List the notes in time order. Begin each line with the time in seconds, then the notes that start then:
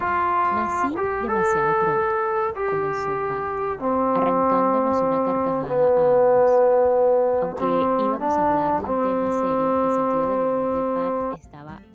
0.00 F4
0.96 G4
1.27 A4
2.55 G4
3.79 C4
5.66 B3
7.59 C4
8.19 D4
8.86 C4